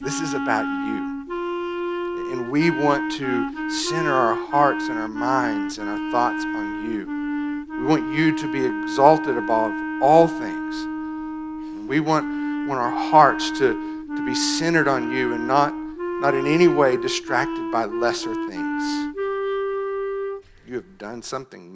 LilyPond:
\new Staff \with { instrumentName = "clarinet" } { \time 4/4 \tempo 4 = 94 cis'2 f'2 | dis'4 cis'8 dis'8 f'4 dis'4 | d'4 dis'2 d'4 | dis'1~ |
dis'2. d'4 | dis'2 d'4 dis'4~ | dis'4 f'2 e'4 | f'8 e'8 d'4 g'2 | }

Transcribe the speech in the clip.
this is about you. And we want to center our hearts and our minds and our thoughts on you. We want you to be exalted above all things. And we want, want our hearts to, to be centered on you and not, not in any way distracted by lesser things. You have done something